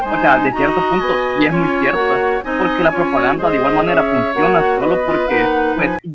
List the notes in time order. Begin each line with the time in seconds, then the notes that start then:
0.00 G#3 D#4 C5 G#5
0.51 D#4 F#4 D#5 A#5
0.99 B3 G#5
1.48 C#4 F4 C#5
1.92 A#3 F#4 F#5
2.42 C4 D#4 D#5 G#5
2.90 C#4 F4 C#5
3.13 F#4
3.36 G#3 G#4 C5 D#5
3.85 C#4 C#5 E5
4.33 A#3 F#4 F#5
4.80 B3 B4 D#5
5.03 F4
5.27 A#3 D#4 F#5
5.75 F3 G#5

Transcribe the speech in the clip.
O sea, de cierto punto sí es muy cierto. Porque la propaganda de igual manera funciona solo porque pues